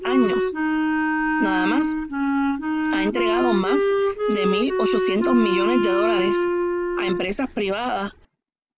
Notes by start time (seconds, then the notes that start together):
0.00 F#4
0.51 D#4
2.07 C#4
2.58 D#4
3.12 F4
3.63 G4
4.15 G#4
4.66 F#4
5.18 F4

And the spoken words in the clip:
años, nada más, ha entregado más de 1.800 millones de dólares a empresas privadas